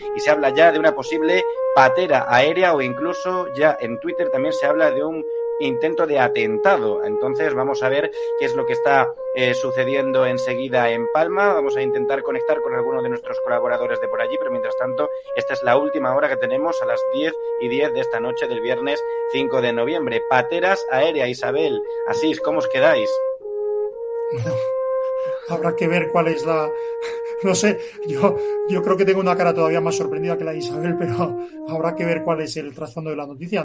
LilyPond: \new Staff \with { instrumentName = "horn" } { \time 4/4 \tempo 4 = 59 gis'4 ais'8 c''8 cis''2 | c''4 ais'4 gis'2 | ais'4 c''4. ais'8 gis'4 | ais'4 c''2 cis''4 |
c''4 ais'2.~ | ais'4 gis'8 ais'8 c''4 gis'8 ais'8 | c''4 ais'2~ ais'8 gis'8~ | gis'8 g'4. f'4 dis'4 | }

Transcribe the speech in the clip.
y se habla ya de una posible patera aérea o incluso ya en Twitter también se habla de un intento de atentado. Entonces vamos a ver qué es lo que está eh, sucediendo enseguida en Palma. Vamos a intentar conectar con alguno de nuestros colaboradores de por allí, pero mientras tanto, esta es la última hora que tenemos a las 10 y 10 de esta noche del viernes 5 de noviembre. Pateras aérea, Isabel. Asís, ¿cómo os quedáis? Habrá que ver cuál es la. No sé, yo, yo creo que tengo una cara todavía más sorprendida que la de Isabel, pero habrá que ver cuál es el trasfondo de la noticia,